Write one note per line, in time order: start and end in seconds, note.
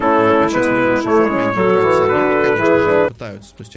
0.00 0.51 A3
0.00 0.50 C#4
0.00 1.54 E4
0.00 0.52 A4
0.51 1.02 G#3
0.51 1.04 B3
0.51 1.04 B4
1.04 1.28 A3
1.04 1.27 A3
1.04 2.07 C#5
1.27 1.53 G#3
1.27 1.54 C#4
1.54 1.81 F#3
1.54 2.58 F#4
1.54 2.58 A4
1.82 2.08 E3
2.07 2.58 D3
2.07 3.08 B4
2.58 3.08 E3
2.58 2.84 E4
2.58 3.08 G#4
2.84 3.08 D4